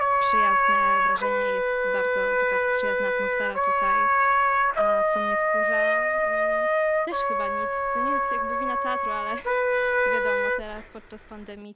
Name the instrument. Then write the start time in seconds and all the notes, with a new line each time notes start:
trumpet
0.00 C#5
1.20 B4
3.55 C#5
4.75 D#5
7.11 C#5
9.44 B4